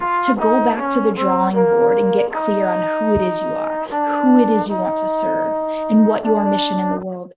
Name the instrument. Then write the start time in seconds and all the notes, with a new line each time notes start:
trombone
0.00 F4
0.39 D#4
0.77 C#4
1.15 C4
1.52 A#3
2.33 D#4
3.91 D4
4.68 D#4
6.22 D4